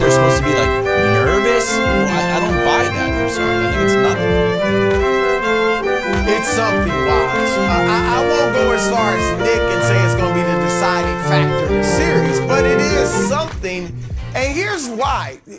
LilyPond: <<
  \new Staff \with { instrumentName = "violin" } { \time 4/4 \tempo 4 = 144 c''4 e''4 g''4 e''4 | f''4 a''4 g''2 | f''4 e''4 d''2 | e''4 f''4 g''2~ |
g''8 e''4 f''2 d''8~ | d''8 dis''4 f''8 dis''8 d''4.~ | d''8 c''2~ c''8 d''8 c''8 | ais'2 a'4 g'8 a'16 ais'16 | }
  \new Staff \with { instrumentName = "trumpet" } { \time 4/4 g'4 c''4 d''4 c''4~ | c''2 d''4 c''4~ | c''2. b'4 | c''2 d''8 b'8 c''8 d''8~ |
d''8 c''2 ais'8 a'8 ais'8~ | ais'4. c''4 ais'4.~ | ais'8 a'2.~ a'8 | g'2 f'2 | }
  \new Staff \with { instrumentName = "horn" } { \time 4/4 e'4 g'2. | c'4 f'2 e'4 | f'4 g'4 a'4 g'4~ | g'4 a'4 g'8 f'8 e'8 d'8~ |
d'8 g'4 c'4 f'4.~ | f'8 g'4 f'2~ f'8~ | f'2. fis'4 | d'4 c'2 d'8 ais8 | }
  \new Staff \with { instrumentName = "double bass" } { \time 4/4 c4 c'4 b4 c'8 ais8 | a8 g8 f4 ais4 c'8 ais8 | a4 g4 f4 g4 | c'8 b8 a4 b8 g8 a8 b8 |
g8 c'8 ais8 a8 g8 f4 ais8~ | ais8 a8 g8 a4 ais4 ais,8~ | ais,8 f2~ f8 d4 | g8 f8 e8 c8 f8 g8 ais8 g8 | }
>>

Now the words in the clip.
They're supposed to be like nervous? Well, I, I don't buy that, Broussard. I think it's nothing. It's something wild. Uh, I, I, won't go as far as Nick and say it's going to be the deciding factor in the series, but it is something. And here's why.